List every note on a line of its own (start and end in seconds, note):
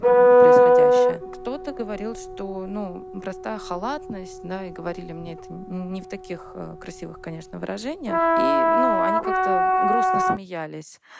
0.02 1.14 B3
1.14 8.06 F#4
8.08 9.23 E4
9.23 10.37 F#4